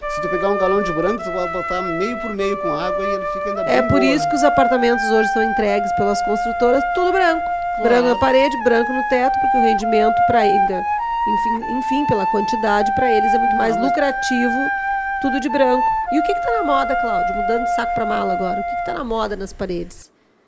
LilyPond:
\new Staff \with { instrumentName = "flute" } { \time 4/4 \tempo 4 = 101 d''2 e''2 | d''2 e''4 f''4 | g''4. f''2~ f''8~ | f''4. ais''4 gis''4 g''8~ |
g''8 f''4 g''8 gis''8 ais''4 a''8~ | a''4. g''4. f''8 g''8~ | g''2 a''4 f''4~ | f''1 | }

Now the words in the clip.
Se tu pegar um galão de branco, tu pode botar meio por meio com água e ele fica ainda bem É por boa. isso que os apartamentos hoje são entregues pelas construtoras, tudo branco. Claro. Branco na parede, branco no teto, porque o rendimento para ainda, enfim, enfim, pela quantidade, para eles é muito mais Não, mas- lucrativo tudo de branco. E o que está na moda, Cláudio? Mudando de saco para mala agora. O que está na moda nas paredes?